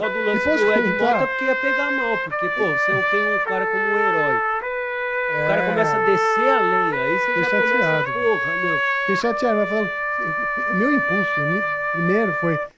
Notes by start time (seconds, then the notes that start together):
0.02 B4
1.13 C5
2.31 D5
3.46 A4
4.62 B4
5.76 A4
6.92 B4
8.05 C#5
9.23 D5